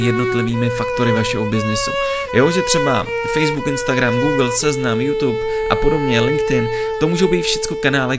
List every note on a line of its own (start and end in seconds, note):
0.00 0.48 F#4
0.52 1.52 B4
1.52 2.26 C#5
2.26 3.03 B4
3.05 3.56 A#4
3.58 4.59 B4
4.60 8.16 A4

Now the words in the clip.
jednotlivými faktory vašeho biznisu. Jo, že třeba Facebook, Instagram, Google, Seznam, YouTube a podobně, LinkedIn, to můžou být všechno kanály,